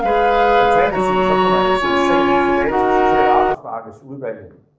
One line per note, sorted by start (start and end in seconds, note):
0.00 0.91 G#3
0.00 0.91 G#4
0.00 0.92 B4
0.00 0.88 F5
0.90 1.81 F#3
0.90 1.79 F#4
0.90 2.66 C#5
0.90 1.78 A#5
1.81 2.68 C#4
1.81 2.68 F4
1.81 2.69 G#5
2.66 3.54 D#4
2.66 3.54 F#4
2.66 3.54 A#4
2.66 3.54 F#5